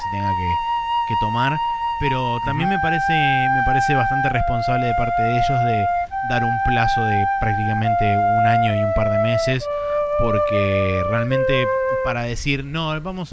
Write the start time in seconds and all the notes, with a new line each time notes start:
0.00 A#5
2.60 G5
4.32 F5
6.09 G5
7.83 F5
8.68 E5
9.60 D5
11.29 C5